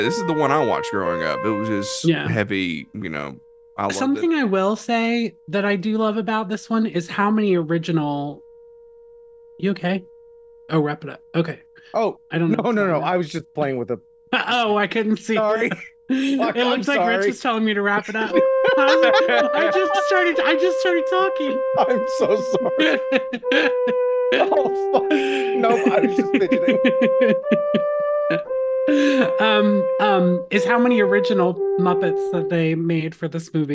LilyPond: \new Staff \with { instrumentName = "horn" } { \time 4/4 \tempo 4 = 59 ais'4 c''4 ais'2~ | ais'1~ | ais'1~ | ais'1~ |
ais'2 c''4 d''4 | c''2. b'4 | g'2 c''4 d''4 | c''2 b'4 g'4 | }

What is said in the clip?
this is the one I watched growing up. It was just Yeah. heavy. You know, I Something it. I will say that I do love about this one is how many original You okay? Oh, wrap it up. Okay. Oh I don't know. no no no! I was just playing with a. oh, I couldn't see. Sorry. it Fuck, I'm looks like sorry. Rich is telling me to wrap it up. I, like, I just started. I just started talking. I'm so sorry. Oh fuck! Nope, I was just fidgeting. um, um, is how many original Muppets that they made for this movie?